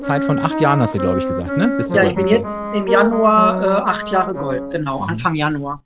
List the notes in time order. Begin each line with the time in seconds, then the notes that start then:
0.00 C#4
0.48 D#4
0.96 C4
1.45 C#4
1.88 F3
2.15 F#3
2.42 G#3
2.86 A#3
3.10 G#3
3.35 F#3
3.85 G#3
4.32 C#3